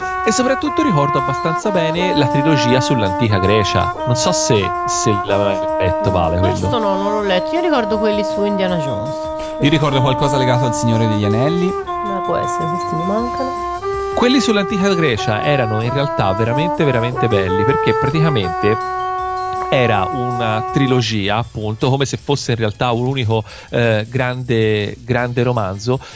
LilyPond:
\new Staff \with { instrumentName = "trombone" } { \time 4/4 \tempo 4 = 91 fis'4 f'4. dis'8 d'4~ | d'4 f'4 dis'4 f'4 | dis'2 d'4 dis'4~ | dis'2. d'4~ |
d'4 g'4 f'2~ | f'4 g'2 fis'4 | e'4 d'8 e'8 fis'16 g'16 a'4 g'8 | fis'1 | }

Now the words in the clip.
E soprattutto ricordo abbastanza bene la trilogia sull'antica Grecia. Non so se, se l'avevi letto, Vale, Questo quello. no, non l'ho letto. Io ricordo quelli su Indiana Jones. Io ricordo qualcosa legato al Signore degli Anelli. Ma può essere, questi mi mancano. Quelli sull'antica Grecia erano in realtà veramente, veramente belli perché praticamente era una trilogia, appunto, come se fosse in realtà un unico eh, grande, grande romanzo,